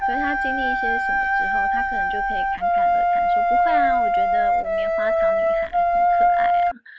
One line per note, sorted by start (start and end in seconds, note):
0.00 2.59 G5
2.60 4.64 F5
4.64 5.67 E5
5.71 6.71 F5